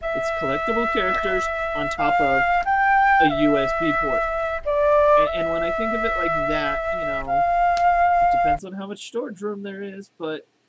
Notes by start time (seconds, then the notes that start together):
0.01 E5
1.97 F5
2.64 G5
3.29 E5
4.65 D5
5.26 E5
7.26 F5